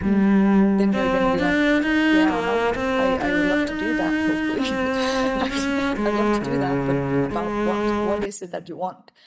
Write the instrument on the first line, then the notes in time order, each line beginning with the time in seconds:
cello
0.02 G3
0.93 C4
1.38 D4
1.82 D#4
2.28 A#3
2.74 C4
3.21 D4
3.67 D#4
4.58 C4
5.50 C#4
5.96 G#3
6.41 C#3
7.30 G#3